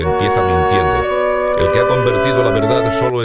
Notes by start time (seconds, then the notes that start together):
0.00 A#3 F#4 C#5 F#5
1.02 B3 D5
1.54 G4 B4
2.08 C#4 E5
2.60 A4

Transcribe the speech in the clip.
empieza mintiendo, el que ha convertido la verdad solo